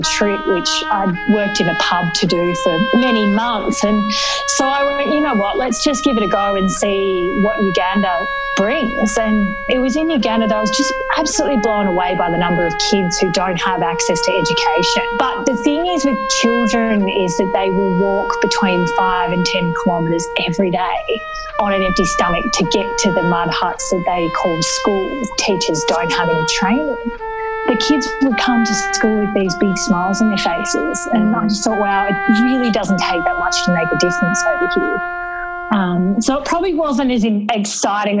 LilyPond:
\new Staff \with { instrumentName = "oboe" } { \time 4/4 \tempo 4 = 53 dis'4 gis'4 c''4 cis''4~ | cis''4 dis''4 cis''2~ | cis''4 c''4 gis'2 | ais'2 c''4 ais'4~ |
ais'2~ ais'8 dis''8 d''4 | ais'4 c''4. ais'4. | a'4 g'4 f'2 | g'4 f'2. | }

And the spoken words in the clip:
trip, which I'd worked in a pub to do for many months. And so I went, you know what, let's just give it a go and see what Uganda brings. And it was in Uganda that I was just absolutely blown away by the number of kids who don't have access to education. But the thing is with children is that they will walk between five and 10 kilometres every day on an empty stomach to get to the mud huts that they call school. Teachers don't have any training the kids would come to school with these big smiles on their faces. And mm. I just thought, wow, it really doesn't take that much to make a difference over here. Um, so it probably wasn't as exciting